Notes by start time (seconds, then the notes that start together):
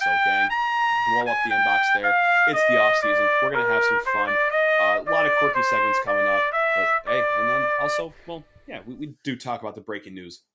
0.00 G5
0.50 A#5
1.25 G#5
1.49 G5
2.02 F5
2.53 D#5
3.01 D5
3.54 A#4
4.05 C5
4.26 D5
4.50 D#5
5.06 D5
5.54 C5
6.06 D5
6.52 E5
7.06 D5